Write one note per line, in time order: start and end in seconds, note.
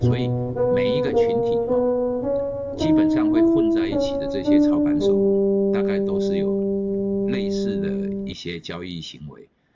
0.01 0.55 B2
0.55 1.11 B3
1.13 1.67 A#3
1.67 2.22 B3
2.22 2.78 C#4
2.80 3.34 D#4
3.34 3.89 E4
3.91 4.44 C#4
4.44 4.99 D4
4.99 8.33 G3